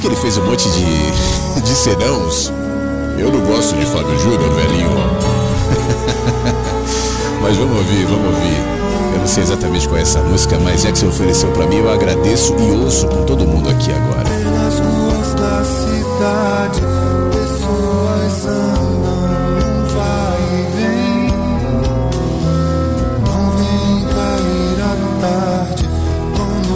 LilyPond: \new Staff \with { instrumentName = "bassoon" } { \time 4/4 \tempo 4 = 75 b4 fis4 b4 cis'4 | d'4 b4 g4 a4~ | a2 d'4 g4 | a2 ais2 |
dis4 dis'4 d'4 c'4 | b4 c'4 g4 c4 | c'4 f4 g4 c4 | c'4 g4 c'4 g4 | }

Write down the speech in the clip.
que ele fez um monte de, de senãos. Eu não gosto de Fábio Júnior, velhinho. Mas vamos ouvir, vamos ouvir. Eu não sei exatamente qual é essa música, mas já que você ofereceu para mim, eu agradeço e ouço com todo mundo aqui agora. Pelas ruas da cidade, pessoas andam, vai e vem. Não vem cair a tarde com